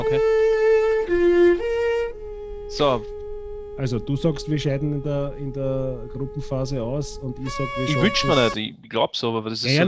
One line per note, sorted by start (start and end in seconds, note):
0.00 1.07 A4
1.08 1.59 F4
1.59 2.11 A#4
2.11 7.46 G#4
7.46 8.53 C#5